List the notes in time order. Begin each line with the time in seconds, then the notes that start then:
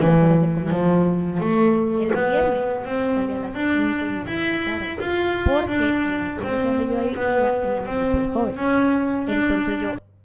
0.00 E3
0.70 F3
1.40 A3
2.14 B3
2.84 C4
3.54 D4
4.26 E4
5.00 F4
5.67 D4
6.43 C4
7.15 B3
7.85 C4
8.56 C#4
9.27 D4